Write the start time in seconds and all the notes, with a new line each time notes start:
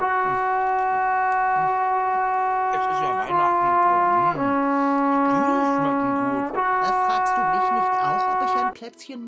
0.00 F#4
3.28 F4
4.35 C#4
6.55 F#4